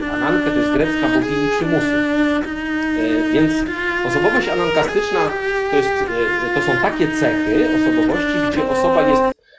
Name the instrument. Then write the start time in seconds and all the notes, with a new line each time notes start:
cello
0.00 D4
0.82 D#4
1.22 G#4
1.62 D4
2.44 D#4
3.66 F4
4.43 A#4
4.88 G#4
5.28 G4
6.07 F4
6.89 D#4
8.12 D4
8.56 C4